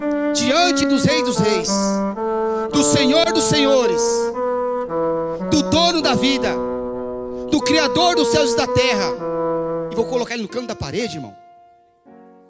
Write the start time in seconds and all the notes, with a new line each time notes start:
0.00 D4
0.57 C#4
1.07 B3
1.34 A3
1.66 G3
2.14 A3
2.70 D3
3.23 A3
3.79 A#3
4.32 B3
4.87 E3
5.38 F#3
5.98 B2
7.58 B3
8.11 A#3
8.63 B3
9.16 E3